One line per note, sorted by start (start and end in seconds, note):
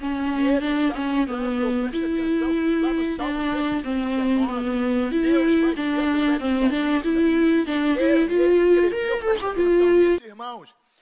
0.00 0.60 C#4
0.60 0.92 D4
0.95 1.27 C#4
1.27 1.91 B3
1.93 3.19 E4
3.19 3.82 D4
3.84 4.47 C4
4.49 5.11 B3
5.11 5.75 E4
5.76 6.39 D4
6.39 6.70 C4
6.70 7.02 D4
7.04 7.66 E4
7.66 7.98 D4
7.99 8.29 E4
8.29 8.91 F4
8.91 9.21 A#4
9.21 9.37 A4
9.41 9.56 G4
9.56 10.18 F4